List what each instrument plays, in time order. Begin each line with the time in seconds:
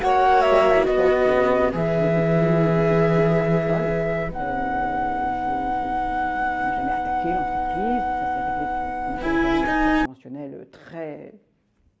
0.00 cello A#3, viola F#4, violin C#5, flute F#5
0.41 flute E5
0.85 cello B3, violin B4, flute D#5
1.72 cello E3, viola G#4, flute E5
4.27 cello B3, viola D#4, flute F#5
9.21 cello E4, viola E4, flute G#5
9.66 cello D#4, viola D#4